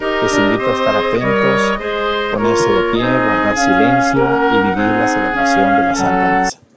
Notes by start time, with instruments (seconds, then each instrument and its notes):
0.00 bassoon D#4, clarinet G4, oboe A#4, flute D#5
0.29 bassoon D4
0.59 bassoon C4, oboe C5
0.90 clarinet G#4
1.20 bassoon G3, clarinet A#4, oboe C#5
1.78 bassoon G#3, clarinet G#4, oboe C5
2.36 bassoon A#3, clarinet F4, oboe A#4, flute C#5
2.95 bassoon C4, clarinet D#4, oboe G#4, flute D#5
3.55 clarinet C#4, bassoon C#4, flute F5
4.14 bassoon A#3, oboe A#4, flute F#5
4.72 bassoon C4, clarinet D#4, oboe G#4
5.33 clarinet C#4, bassoon C#4, flute F5
5.94 bassoon F#3, oboe A4, flute F#5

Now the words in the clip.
Les invito a estar atentos, ponerse de pie, guardar silencio y vivir la celebración de la Santa Misa.